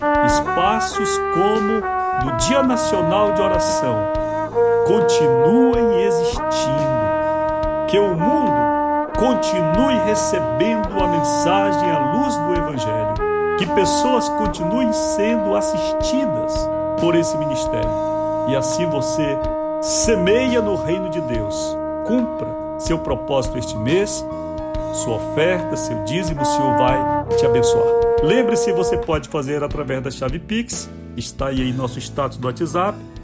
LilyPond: \new Staff \with { instrumentName = "trombone" } { \time 4/4 \tempo 4 = 66 d'8 fis'8 g'4 fis'8 e'8 dis'4~ | dis'4 ais2 dis'4~ | dis'4 d'4 dis'2 | d'2 dis'8 gis'8 d'4 |
dis'1~ | dis'1~ | dis'1~ | dis'4 d'4 ais2 | }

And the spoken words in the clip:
espaços como do Dia Nacional de Oração, continuem existindo, que o mundo continue recebendo a mensagem à luz do Evangelho, que pessoas continuem sendo assistidas por esse ministério. E assim você Semeia no reino de Deus. Cumpra seu propósito este mês, sua oferta, seu dízimo, o Senhor vai te abençoar. Lembre-se, você pode fazer através da chave Pix, está aí em nosso status do WhatsApp.